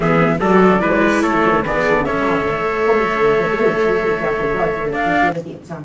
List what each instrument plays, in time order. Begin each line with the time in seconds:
0.00 cello E3, viola B3, trumpet G#4, flute E5
0.40 cello F#3, viola F#4, trumpet A4, flute D5
0.79 cello G#3, viola E4, trumpet B4
1.22 cello A3, trumpet A4, flute C#5
1.62 cello B3, viola G#4, flute B4, trumpet D5
1.88 flute A4
2.03 cello C#4, viola A4, trumpet C#5, flute E5
2.46 cello A3
4.92 cello D4, trumpet D5, flute F5